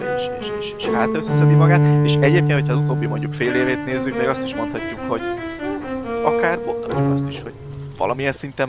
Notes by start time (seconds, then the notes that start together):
0.00 B3
0.40 G#3
0.87 A3
1.28 D3
3.46 D4
3.88 C4
4.11 A#3
4.30 C4
4.52 D4
4.77 E4
4.96 C4
5.18 F4
5.37 E4
5.59 D4
5.83 C4
6.04 A#3
6.92 C#3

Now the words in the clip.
és, és, és, és hát összeszedi magát, és egyébként, hogyha az utóbbi mondjuk fél évét nézzük, még azt is mondhatjuk, hogy hm, akár mondhatjuk azt is, hogy valamilyen szinten